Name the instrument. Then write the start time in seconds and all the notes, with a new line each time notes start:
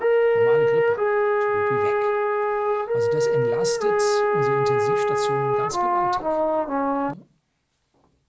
trombone
0.00 A#4
0.97 G#4
2.87 A#4
3.80 G#4
5.72 F4
6.20 D#4
6.67 C#4